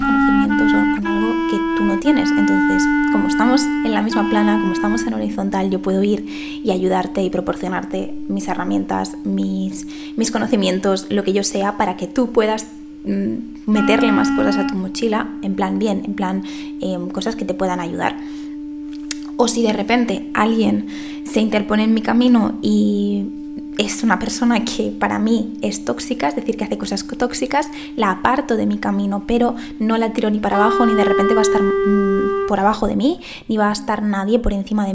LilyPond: \new Staff \with { instrumentName = "clarinet" } { \time 4/4 \tempo 4 = 59 cis'8 d'8 e'4 d'2 | e'4 d'2.~ | d'1~ | d'4. cis'4 d'4.~ |
d'1~ | d'1~ | d'1~ | d'2 g'2 | }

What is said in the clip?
conocimientos o con algo que tú no tienes. Entonces, como estamos en la misma plana, como estamos en horizontal, yo puedo ir y ayudarte y proporcionarte mis herramientas, mis, mis conocimientos, lo que yo sea, para que tú puedas mm, meterle más cosas a tu mochila, en plan bien, en plan em, cosas que te puedan ayudar. O si de repente alguien se interpone en mi camino y es una persona que para mí es tóxica, es decir, que hace cosas tóxicas, la aparto de mi camino, pero no la tiro ni para abajo, ni de repente va a estar mm, por abajo de mí, ni va a estar nadie por encima de